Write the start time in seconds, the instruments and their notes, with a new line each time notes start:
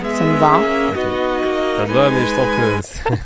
0.00 cello G#3, viola B3, violin G#4 E5
0.47 cello A#3, viola C#4
0.93 cello B3, viola D#4, violin F#4 D#5
1.44 cello A#3
1.86 cello G#3, violin B4 G#5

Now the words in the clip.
Ça me va. Ok. Ça te va, mais je sens que.